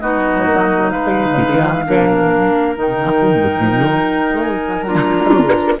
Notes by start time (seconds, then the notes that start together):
0.00 B3 D#4 F#4 D#5
0.45 A#3
0.90 G#3 B4 F5
1.85 A#3 D4 A#4
2.76 D#3 D#4 G5
3.70 D#4
4.40 G#5
4.82 D4 F4 A#5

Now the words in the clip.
pletam-plete diteake Aku bedino. terus, rasanya terus,